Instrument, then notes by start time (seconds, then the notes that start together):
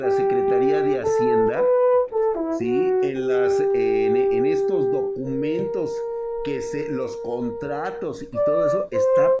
horn
0.01 G4
1.02 A4
1.55 B4
2.11 A4
2.35 E4
2.60 F#4
3.14 G4
5.23 A#4
8.34 D5
8.91 C5